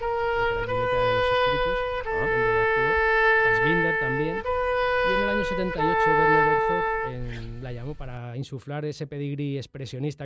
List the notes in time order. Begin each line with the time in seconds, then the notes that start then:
0.00 A#4
0.67 B4
2.05 A4
4.44 B4
5.77 A4